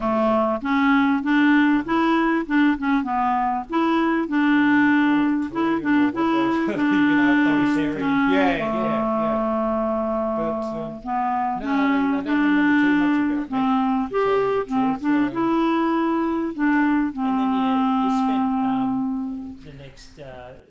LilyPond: \new Staff \with { instrumentName = "clarinet" } { \time 4/4 \tempo 4 = 98 a4 cis'4 d'4 e'4 | d'8 cis'8 b4 e'4 d'4~ | d'4 e'8 d'8 e'4 d'4~ | d'4 cis'4 a2~ |
a2 b4 cis'4 | d'2 c'4 g'4 | c'8 d'8 e'2 d'4 | c'1 | }